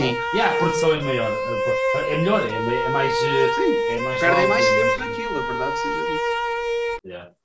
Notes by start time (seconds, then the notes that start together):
0.00 A#4
1.00 C5
2.48 A#4
3.97 C5
4.99 A#4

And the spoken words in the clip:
Sim. Yeah, a produção é maior, é melhor, é, é mais, Sim, é mais perdem mais é tempo naquilo, a verdade seja dita. Yeah.